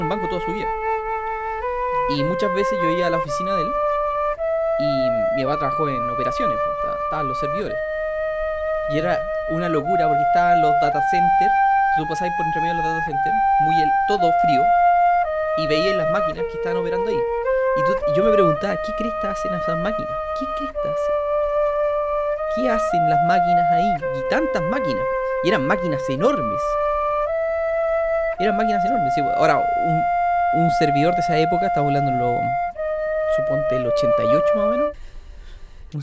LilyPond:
\new Staff \with { instrumentName = "flute" } { \time 4/4 \tempo 4 = 55 a'4. b'8 c''4 d''4 | e''4 d''2 dis''4~ | dis''4 f''4 g''4 gis''4 | g''4 f''4 dis''4 ais'4 |
c''8 d''8 dis''2 d''4~ | d''8 dis''8 f''4 c''2 | d''4 e''4 f''2~ | f''2 dis''4 d''4 | }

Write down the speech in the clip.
un banco toda su vida. Y muchas veces yo iba a la oficina de él y mi papá trabajó en operaciones, pues, esta- estaban los servidores. Y era una locura porque estaban los data centers. Tú pasáis por entre medio de los data centers, muy todo frío, y veíais las máquinas que estaban operando ahí. Y, tú, yo me preguntaba, ¿qué cresta hacen esas máquinas? ¿Qué cresta hacen? ¿Qué hacen las máquinas ahí? Y tantas máquinas. Y eran máquinas enormes. Eran máquinas enormes. Ahora, un, un servidor de esa época, estamos hablando en lo, suponte el 88 más o menos. Un